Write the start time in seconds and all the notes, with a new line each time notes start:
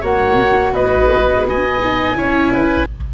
0.00 A#3 F#4 C#5 F#5
0.72 B3 B4 D#5
1.47 D#5 G#5
1.79 D#4
2.15 C#4 E4 C#5
2.53 B4